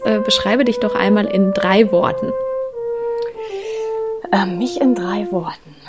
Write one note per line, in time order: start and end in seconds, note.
0.00 0.59 C5
0.61 1.21 B4
1.21 1.82 D5
1.82 2.72 C5
2.72 3.33 A#4
3.34 3.49 A4
3.49 3.61 G4
3.61 4.22 A4
4.25 5.46 F4